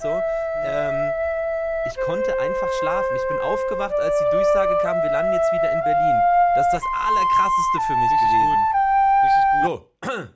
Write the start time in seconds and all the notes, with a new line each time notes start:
0.00 E5
1.96 C5
3.89 D5
4.84 E5
5.81 F5
6.80 C6
7.77 A5
8.72 G5